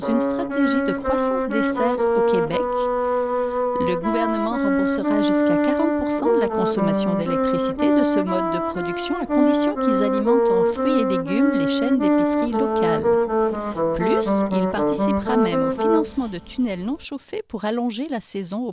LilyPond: \new Staff \with { instrumentName = "bassoon" } { \time 4/4 \tempo 4 = 120 cis4 cis'4 c'4 cis'8 b8 | ais4 b2. | e'4 cis'4 d'2~ | d'8 ais8 a8 g4 c'4 d'8~ |
d'8 e'4 f'4 d'4 c'8~ | c'8 ais4 c'4 cis'4. | d'4 a4 ais8 a8 gis8 e8 | a8 g8 fis8 d8 g8 a8 c'8 a8 | }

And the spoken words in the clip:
une stratégie de croissance des serres au Québec le gouvernement remboursera jusqu'à 40% de la consommation d'électricité de ce mode de production à condition qu'ils alimentent en fruits et légumes les chaînes d'épicerie locales. Plus, il participera même au financement de tunnels non chauffés pour allonger la saison au